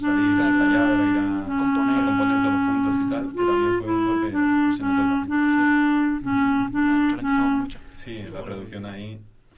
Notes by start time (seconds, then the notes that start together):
0.00 D4
1.45 C#4
3.34 F4
3.83 E4
4.30 D4
4.77 C#4
5.27 D4
6.21 C#4
6.70 D4
7.18 C#4